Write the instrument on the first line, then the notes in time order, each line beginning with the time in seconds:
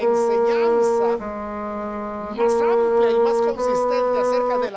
bassoon
0.00 A#3
1.19 G#3
2.36 A#3
3.55 B3